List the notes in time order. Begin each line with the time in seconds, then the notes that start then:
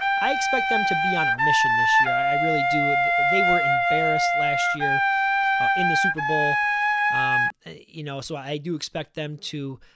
0.00 G5
1.37 A5
2.05 F5
4.79 G5
6.16 G#5